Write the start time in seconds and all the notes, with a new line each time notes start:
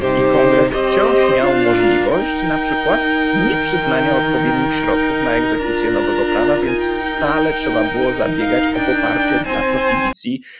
0.00 C3 D#4 G4 C5
0.71 C4 G4 C5 D#5
1.39 D4 F4 F5
1.76 A#4
2.10 D#4 G5
3.51 D#3
4.90 D#4
5.58 D4 F4 A#5
6.65 D#4 G#5
6.80 G5
7.00 D#4
7.19 D4
7.35 D#4
8.39 F5
8.74 D4 G5
9.44 C4 C5 G#5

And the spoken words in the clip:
I kongres wciąż miał możliwość na przykład nieprzyznania odpowiednich środków na egzekucję nowego prawa, więc stale trzeba było zabiegać o poparcie dla prohibicji